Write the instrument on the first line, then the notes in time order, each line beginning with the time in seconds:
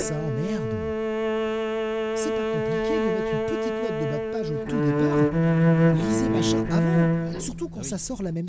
cello
0.00 A3
4.67 D3
5.32 E3
5.98 A2
6.68 E3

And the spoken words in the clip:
ça? Merde. C'est pas compliqué de mettre une petite note de bas de page au tout départ. Lisez machin avant. Surtout quand ah ça sort la même